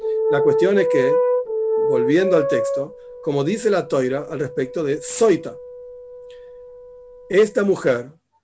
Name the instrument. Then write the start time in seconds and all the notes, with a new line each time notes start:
horn
0.00 A4
0.72 B4
1.46 A4
2.17 C#5
2.86 B4